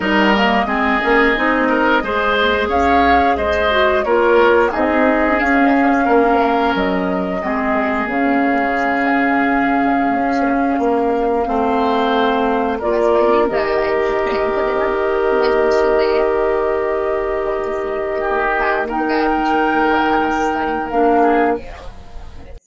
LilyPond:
<<
  \new Staff \with { instrumentName = "flute" } { \time 4/4 \tempo 4 = 89 dis''1 | f''4 dis''4 cis''4 dis''4 | f''2 dis''2 | f''1~ |
f''2. d''4 | dis''1~ | dis''1 | g''2. f''4 | }
  \new Staff \with { instrumentName = "oboe" } { \time 4/4 ais'4 gis'4. ais'8 c''4 | cis''4 c''4 ais'4 gis'4~ | gis'4 ais'2 gis'4~ | gis'1 |
ais'4 c''2 ais'4~ | ais'1~ | ais'2. g'4 | ais'2.~ ais'8 gis'8 | }
  \new Staff \with { instrumentName = "clarinet" } { \time 4/4 dis'8 ais8 c'8 cis'8 dis'4 gis'4~ | gis'4. fis'8 f'4 dis'4 | cis'2. c'4 | cis'1~ |
cis'4 c'2 f'4 | g'1~ | g'1 | dis'2. d'4 | }
  \new Staff \with { instrumentName = "bassoon" } { \time 4/4 g4 gis8 ais8 c'4 gis4 | cis'4 gis4 ais4 c'4 | cis'4 ais4 fis4 gis4 | cis2. cis'4 |
ais4 a2 ais4 | dis1~ | dis1~ | dis2. ais4 | }
>>